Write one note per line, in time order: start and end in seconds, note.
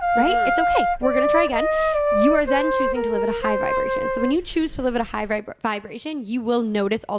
0.00 0.97 F5
1.01 1.49 D5
1.51 1.94 D#5
1.94 2.42 D5
2.46 2.94 C5
2.94 3.41 A#4
3.41 4.38 C5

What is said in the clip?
Right? Mm-hmm. It's okay. We're going to try again. You are then choosing to live at a high vibration. So when you choose to live at a high vib- vibration, you will notice all